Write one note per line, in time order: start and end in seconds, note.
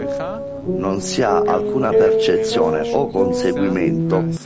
0.00 0.62 C#4
0.66 1.25 F#3
1.25 1.87 G#3
1.90 2.51 A3
2.51 3.13 A#3
3.16 3.77 B3
3.77 4.37 E3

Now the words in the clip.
non si ha alcuna percezione o conseguimento